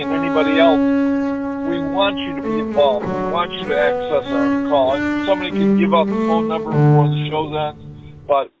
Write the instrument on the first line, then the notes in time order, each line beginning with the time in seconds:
double bass
0.00 C#4
2.43 A3
2.71 G#3
3.04 F#3
3.65 B3
4.24 C#4
4.90 D4
5.50 G3
6.11 A3
6.72 D3